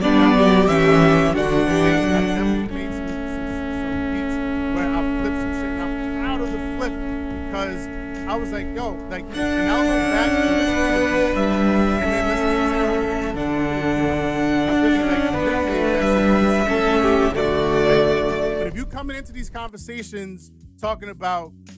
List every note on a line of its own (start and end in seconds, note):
0.00 0.34 G3
0.00 0.68 B3
0.00 0.35 D4
0.00 0.67 D5
0.34 0.67 F#3
0.34 1.33 G4
0.67 1.33 E3
0.67 1.34 C#4
0.67 1.33 E5
1.33 1.67 D3
1.33 2.67 D4
1.33 1.67 F#4
1.33 2.68 F#5
1.67 2.00 E3
1.67 1.97 G4
1.97 2.34 F#3
1.97 10.64 A4
2.34 2.66 G3
2.66 9.33 A3
2.66 9.36 C#4
2.66 9.33 E5
9.33 10.00 D4
9.33 12.02 D4
9.33 11.33 F#5
10.02 10.67 C#4
10.67 11.33 B3
10.67 12.00 B4
11.34 12.01 G3
11.34 13.35 E5
12.00 13.34 A3
12.00 13.34 C#4
12.00 15.33 A4
13.34 14.67 D3
13.34 16.66 D4
13.34 16.00 F#5
14.69 15.00 D4
15.00 15.33 C#4
15.33 15.66 B3
15.33 16.66 B4
15.69 15.99 A3
15.99 16.65 G3
15.99 17.33 E5
16.66 17.30 A3
16.66 17.33 C#4
16.66 17.02 A4
17.02 17.34 G4
17.30 18.63 D3
17.30 18.68 A3
17.30 18.68 F#4
17.30 18.69 D5